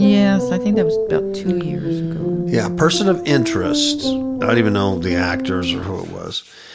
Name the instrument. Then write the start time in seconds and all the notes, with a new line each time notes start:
tuba
0.00 C4
0.35 B3
0.72 A3
1.07 G3
1.45 F3
1.81 E3
2.19 F3
2.93 F4
3.27 E4
3.62 D4
4.02 C4
4.38 B3
5.08 C4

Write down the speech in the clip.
Yes, I think that was about two years ago. Yeah, Person of Interest. I don't even know the actors or who it was.